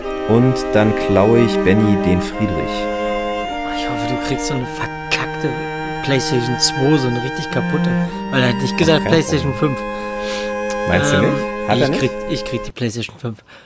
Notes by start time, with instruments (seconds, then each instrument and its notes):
0.00 cello C4, viola D#4, violin G4 D#5
1.17 cello G3
2.28 cello G#3, violin C5 F5
3.47 cello A#3, viola D4, violin A#4
4.62 cello D#3, viola D#4, violin G5
7.49 cello F3
8.10 cello G3, violin A#5
9.21 cello G#3, violin C5
9.28 violin G#5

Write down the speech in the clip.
Und dann klaue ich Benny den Friedrich. Ich hoffe, du kriegst so eine verkackte PlayStation 2, so eine richtig kaputte. Weil er hat nicht gesagt PlayStation 5. Meinst du Ähm, nicht? Hat ich er nicht? Krieg, ich krieg die PlayStation 5.